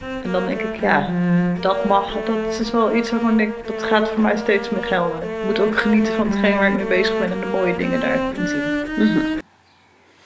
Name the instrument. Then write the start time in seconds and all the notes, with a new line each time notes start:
cello
0.01 C4
0.25 A#3
0.52 A3
0.79 G3
1.06 F3
1.57 A#3
2.10 A3
2.61 A#3
3.64 A3
4.21 A#3
5.22 A3
5.73 A#3
5.97 A3
6.27 G3
6.79 A3
7.28 A#3
7.83 C4
8.35 D4
8.86 D#4